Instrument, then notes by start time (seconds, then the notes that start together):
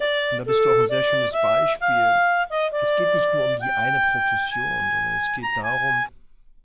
clarinet
0.00 D5
0.46 A4
0.89 D5
1.32 E5
1.80 F5
2.49 D#5
2.71 D5
3.60 G5
4.50 G#5
5.41 A#5
5.62 G#5